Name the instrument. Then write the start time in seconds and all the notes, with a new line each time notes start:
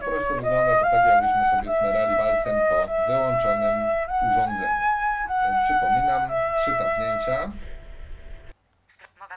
flute
0.00 C#5
0.42 D#5
0.83 F5
1.20 F#5
1.66 E5
2.44 D#5
2.86 E5
4.07 F#5
4.46 G#5
5.27 F#5
6.28 E5